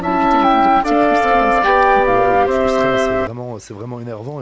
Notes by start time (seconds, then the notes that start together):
0.00 C#4 E4 E5 A5
0.42 G5
0.82 D4 A4 D5 F5
1.22 C4
1.63 B3 G4 G5
2.06 F5
2.46 C4 C5 E5